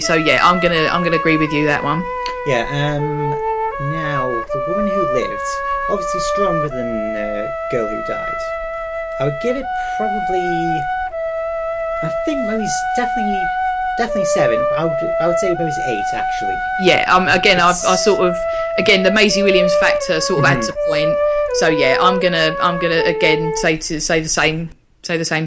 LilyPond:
\new Staff \with { instrumentName = "flute" } { \time 4/4 \tempo 4 = 81 e''4 cis''4 b'2 | a'4 cis''4 d''4 cis''4 | d''4 e''2.~ | e''4 fis''2 e''4~ |
e''4 fis''2 d''4 | e''4 fis''2. | e''2 d''4 cis''4 | d''4 b'4 cis''4 a'4 | }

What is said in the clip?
So yeah, I'm gonna I'm gonna agree with you that one. Yeah. Um. Now, the woman who lived, obviously stronger than uh, girl who died. I would give it probably. I think maybe it's definitely definitely seven. I would I would say maybe it's eight actually. Yeah, um, again, I, I sort of again the Maisie Williams factor sort of adds a point. So yeah, I'm gonna I'm gonna again say to say the same say the same